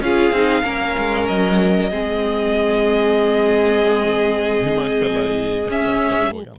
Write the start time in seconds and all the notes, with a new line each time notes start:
0.00 C#4 F4 G#4 F5
0.31 C4 D#4
0.63 A#3 C#4 A#4
0.97 G#3
1.27 F#3 D#5
1.89 G#3 C4 G#4
5.68 C#4 E5